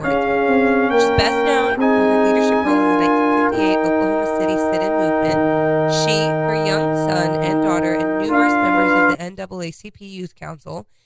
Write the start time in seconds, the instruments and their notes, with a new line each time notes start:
0.00 trombone C#4, tuba C#4, trumpet F5
0.07 horn G#4
0.47 tuba C4
0.89 tuba A#3, horn A#4, trumpet G5
1.76 tuba C4, trombone D#4, horn G#4, trumpet G#5
2.63 tuba D4, trombone F4, horn A#4
3.50 tuba D#4, trombone D#4, trumpet G5
5.28 tuba D#3
7.43 tuba D#4
8.28 tuba D4, trombone F4, trumpet F5
8.73 horn B4